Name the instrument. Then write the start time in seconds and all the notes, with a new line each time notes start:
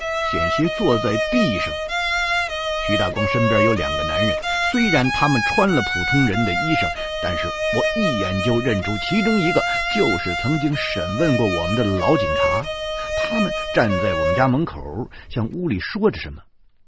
violin
0.00 E5
0.63 D#5
1.88 F5
2.49 D#5
3.16 C#5
3.76 D#5
4.42 F5
4.73 F#5
5.03 G#5
5.68 F#5
6.32 F5
6.95 D#5
8.81 F5
10.73 D#5
11.99 C#5
12.63 D#5
13.88 C#5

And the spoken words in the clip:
险些坐在地上。徐大光身边有两个男人，虽然他们穿了普通人的衣裳，但是我一眼就认出其中一个就是曾经审问过我们的老警察。他们站在我们家门口，向屋里说着什么。